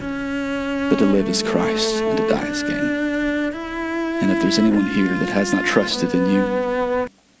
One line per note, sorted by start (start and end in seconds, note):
0.00 1.18 C#4
1.18 2.36 A3
2.39 3.52 D4
3.52 4.70 E4
4.74 5.91 F4
5.91 7.07 B3